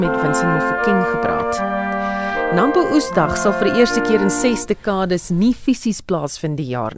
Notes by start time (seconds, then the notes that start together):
0.00 A3 C4 F4 C5
0.76 A#3 D5
0.83 A#3
1.55 G3 G4
2.33 D#3 C5
3.09 F3 A3
3.15 F4
3.87 A#2 D4 A#4